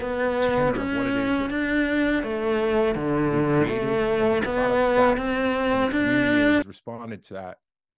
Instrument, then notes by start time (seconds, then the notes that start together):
cello
0.00 B3
0.76 C#4
1.49 D4
2.23 A3
2.95 D3
3.68 A3
4.45 B3
5.17 C4
5.91 D4